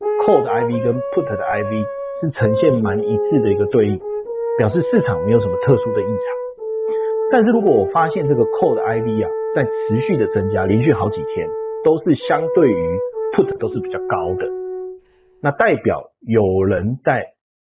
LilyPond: \new Staff \with { instrumentName = "horn" } { \time 4/4 \tempo 4 = 128 gis'4 ais'8 c''8 cis''2~ | cis''4 c''4 gis'2 | fis'8 gis'8 ais'4 b'2~ | b'2 a'2 |
g'4 a'2.~ | a'1~ | a'2 b'2 | a'8 g'8 fis'2. | }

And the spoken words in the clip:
，call 的 IV 跟 put 的 IV 是呈现蛮一致的一个对应，表示市场没有什么特殊的异常。但是如果我发现这个 call 的 IV 啊，在持续的增加，连续好几天都是相对于 put 都是比较高的，那代表有人在